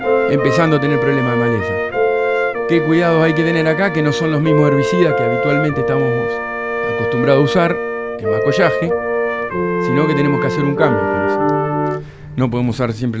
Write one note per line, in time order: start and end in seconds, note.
0.00 0.63 A3
0.00 0.64 C4
0.00 0.65 C5
0.00 0.32 F5
0.37 0.64 D#5
0.63 1.89 A#3
0.63 10.74 F4
0.63 1.91 A#4
0.63 1.58 D5
1.58 1.90 D#5
1.91 2.52 A3
1.91 2.54 C5
1.91 2.54 F5
2.52 4.42 A#3
2.52 4.43 A#4
2.52 4.43 D5
4.43 5.70 A3
4.43 5.69 C5
4.43 5.07 C5
5.08 5.68 F5
5.68 8.20 A#3
5.68 8.23 A#4
5.68 8.21 D5
8.20 8.83 A3
8.20 8.87 C5
8.20 8.87 D#5
8.84 9.47 A#3
8.84 9.50 A#4
8.84 9.50 D5
9.50 10.75 F3
9.50 11.07 A4
9.50 10.76 C5
10.75 11.37 G3
10.75 12.01 D4
10.75 11.38 A#4
11.07 11.70 G4
11.37 12.00 D3
11.37 12.01 A4
11.71 12.03 F#4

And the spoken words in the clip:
empezando a tener problemas de maleza. ¿Qué cuidados hay que tener acá? Que no son los mismos herbicidas que habitualmente estamos acostumbrados a usar en macollaje, sino que tenemos que hacer un cambio con eso. No podemos usar siempre